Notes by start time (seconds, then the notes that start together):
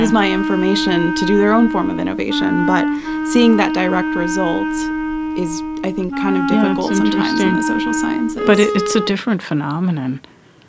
0.00 D#4
2.27 D4
3.01 D#4
6.08 C#4
6.83 D#4
8.35 G#4